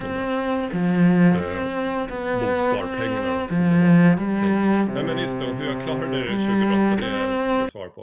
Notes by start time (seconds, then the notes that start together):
0.00 C4
0.72 F3
1.39 C4
2.09 B3
2.78 C4
3.50 F3
4.17 G3
4.87 C3
6.28 G3
7.00 C4